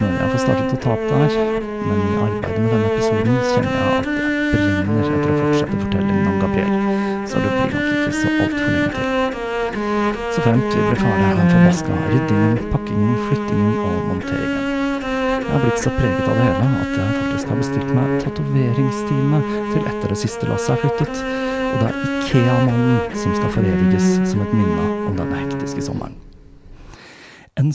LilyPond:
\new Staff \with { instrumentName = "cello" } { \time 4/4 \tempo 4 = 74 c'4 a4 gis4 a4 | b8 c'8 d'4 d4 g4~ | g4 c'8 d'8 dis'8 d'8 c'8 ais8 | gis8 ais8 gis8 g8 f8 dis4 gis8~ |
gis4. cis'4 c'8 ais8 c'8~ | c'8 cis'4 cis4 gis4.~ | gis4 ais4 c'4 cis'8 c'8 | ais8 gis8 fis4 gis4 cis4 | }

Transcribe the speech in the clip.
når jeg får startet å ta opp det her, men i arbeidet med denne episoden kjenner jeg at jeg brenner etter å fortsette fortellingen om Gabriel, så det blir nok ikke så altfor lenge til. Så fremt vi blir ferdig med den forbaska ryddingen, pakkingen, flyttingen og monteringen. Jeg har blitt så preget av det hele at jeg faktisk har bestilt meg tatoveringstime til etter det siste lasset er flyttet, og det er Ikea-mannen som skal foreviges som et minne om denne hektiske sommeren. Enn